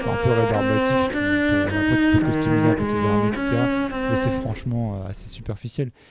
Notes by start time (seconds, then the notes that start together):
0.00 A#3
0.54 C4
1.13 D4
1.70 D#4
2.21 D#3
2.78 G#3
3.35 C#4
3.90 C4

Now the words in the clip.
un peu rébarbatif. Tu, pour, après, tu peux customiser un peu tes armées, etc. Mais c'est franchement euh, assez superficiel.